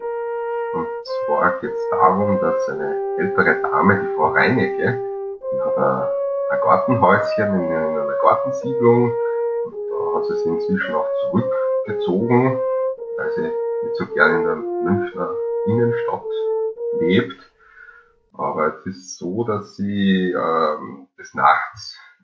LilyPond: \new Staff \with { instrumentName = "horn" } { \time 4/4 \tempo 4 = 111 ais'2 c''4 ais'4 | c''4 g'2.~ | g'2 c''4 cis''4~ | cis''4 dis''4 cis''2 |
ais'2 gis'2 | cis''4 c''4 gis'8 ais'8 c''4 | ais'2 a'4 f'4 | ais'2 a'4 ais'4 | }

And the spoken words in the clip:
Und zwar geht es darum, dass eine ältere Dame, die Frau Reinecke, die hat ein, ein Gartenhäuschen in, in einer Gartensiedlung und da hat sie sich inzwischen auch zurückgezogen, weil sie nicht so gern in der Münchner Innenstadt lebt. Aber es ist so, dass sie ähm, des Nachts